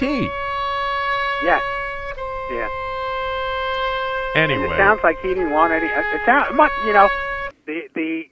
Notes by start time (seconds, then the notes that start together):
0.00 C#5
2.16 C5
5.36 G#4
6.43 C#5